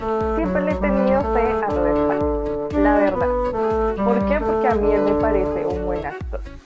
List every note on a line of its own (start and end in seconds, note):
0.00 0.41 A3
0.42 0.80 F#3
0.80 1.21 G3
1.21 1.63 A3
1.66 2.70 D3
2.71 3.13 D4
3.13 3.52 B3
3.52 3.93 A3
3.96 4.38 G3
4.39 4.79 A3
4.79 6.03 D3